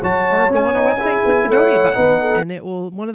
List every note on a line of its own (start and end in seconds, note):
0.00 0.49 F#3
0.00 0.49 F#4
0.00 0.97 C#5
0.00 0.52 A5
0.49 1.21 C#4
0.49 0.73 C#4
0.49 1.50 G#5
0.73 0.98 D#4
0.99 1.93 E4
0.99 1.48 G#4
1.25 1.46 B3
1.46 1.95 A3
1.46 1.96 C#5
1.46 2.43 F#5
1.93 2.43 B3
1.93 2.42 D#4
1.93 2.20 B4
2.20 2.43 A4